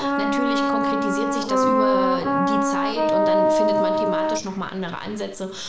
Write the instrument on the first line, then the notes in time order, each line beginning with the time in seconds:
trombone
0.00 C#4
1.47 C4
2.23 C#4
2.95 D#4